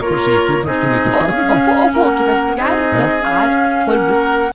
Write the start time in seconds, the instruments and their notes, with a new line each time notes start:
0.00 bassoon A#3, clarinet F4, oboe A#4, flute C#5
0.63 bassoon C4, clarinet D#4, oboe G#4, flute D#5
1.27 bassoon C#4, clarinet C#4, flute F5
1.92 bassoon A#3, oboe A#4, flute F#5
2.56 bassoon C4, clarinet D#4, oboe G#4, flute D#5
3.20 clarinet C#4, bassoon C#4, flute F5
3.87 bassoon A#3, oboe A#4, flute F#5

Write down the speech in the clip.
er på skitur første nyttårsdag. og, og, og folkefesten, Geir, den er forbudt.